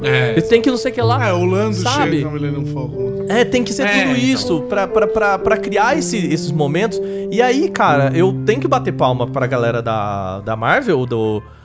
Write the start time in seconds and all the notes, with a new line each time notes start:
0.00 A3
1.00 A2
1.92 D3
2.92 G3
3.90 C4
4.41 B3
4.89 A3
5.39 G3
5.90 F3
6.88 G3
7.86 C3